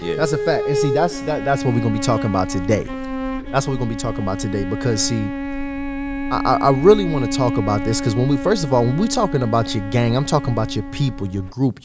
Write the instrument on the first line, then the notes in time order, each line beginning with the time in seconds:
viola
0.00 G#4
1.10 C#4
2.86 C4
3.44 C#4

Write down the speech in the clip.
gang, yeah. That's a fact. And see, that's that, that's what we're gonna be talking about today. That's what we're gonna be talking about today because see, I, I- really want to talk about this because when we first of all, when we're talking about your gang, I'm talking about your people, your group,